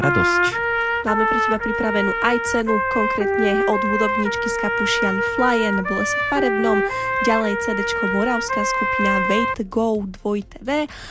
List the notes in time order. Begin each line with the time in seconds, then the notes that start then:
0.01 F4
0.51 A#4
1.06 A4
1.59 A#4
2.66 C5
3.19 G4
3.72 C5
4.25 A#4
5.84 D5
6.36 G4
6.89 C5
7.42 A#4
8.49 C5